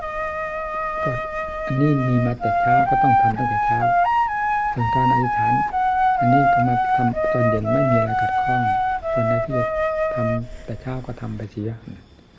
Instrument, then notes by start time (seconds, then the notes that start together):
flute
0.00 D#5
2.39 F5
2.85 G5
3.35 G#5
3.80 F5
4.04 A#5
4.27 G#5
4.78 A#5
5.22 G#5
5.70 F#5
6.17 F5
6.63 F#5
7.12 D#5
7.63 E5
8.06 F#5
9.01 E5
9.49 D#5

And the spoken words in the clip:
ก็อันนี้มีมาแต่เช้าก็ต้องทำตั้งแต่เช้าส่วนการอธิษฐานอันนี้ก็มาทำตอนเย็นไม่มีอะไรขัดข้องส่วนใดที่จะทำแต่เช้าก็ทำไปเสีย